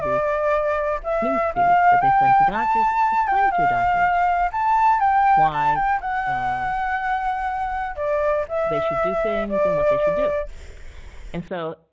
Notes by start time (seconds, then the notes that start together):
0.00 D5
1.03 E5
1.54 F5
2.00 G5
2.53 A5
3.27 G5
3.50 F5
4.51 A5
5.00 G5
5.52 A5
5.75 G5
6.00 F#5
7.96 D5
8.48 E5
9.49 D5